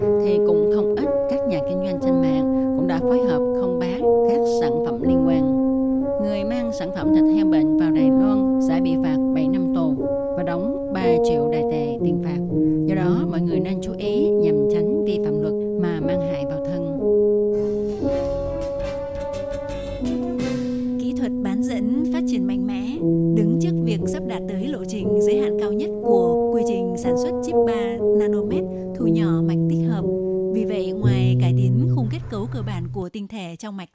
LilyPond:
\new Staff \with { instrumentName = "tuba" } { \time 4/4 \tempo 4 = 60 gis4 cis'4 c'4 b4 | ais4 c'4 cis'4 dis'4 | c'2 cis'4 ais4 | f8 dis8 f8 fis8 gis2 |
cis'4 gis4 cis'2 | b2. e4 | fis4 gis4 ais4 b8 ais8 | gis8 fis8 e4 fis4 b,4 | }